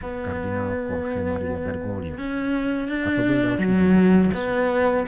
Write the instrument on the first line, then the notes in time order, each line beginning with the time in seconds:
cello
0.02 B3
2.18 C#4
2.88 D4
3.58 F#3
4.34 B3